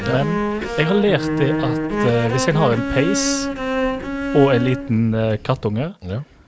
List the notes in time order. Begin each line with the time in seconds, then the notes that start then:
0.00 A#3
0.19 G#3
0.64 A#3
1.07 D#3
1.90 G#3
2.09 A#3
2.30 C4
2.51 G#3
2.75 C#4
3.56 C4
4.03 C#4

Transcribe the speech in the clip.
Men jeg har lært det at eh, hvis en har en peis og en liten eh, kattunge, Ja.